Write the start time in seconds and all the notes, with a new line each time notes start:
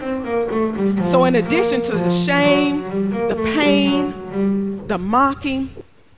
0.00 C4
0.24 A#3
0.50 A3
0.76 G3
0.98 F3
1.46 A#3
1.94 F3
2.42 F#3
2.89 G3
3.12 A#3
3.35 A3
3.63 G3
3.86 F#3
4.31 G3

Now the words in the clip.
So, in addition to the shame, the pain, the mocking,